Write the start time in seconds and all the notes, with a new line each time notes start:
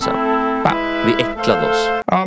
0.00 A3 C4 E4 A4
0.66 G#3 E4 B4 E5
1.34 A3 A4 C5 F5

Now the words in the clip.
säga. Vi äcklade oss. Ja